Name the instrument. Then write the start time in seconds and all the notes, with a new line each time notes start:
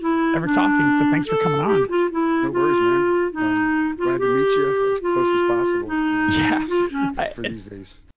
clarinet
0.00 E4
0.42 D4
1.25 A4
1.66 G4
1.89 F4
2.10 E4
2.51 F4
3.31 D#4
3.97 F4
4.18 G4
5.01 F4
5.85 D#4
6.67 F4
6.90 C#4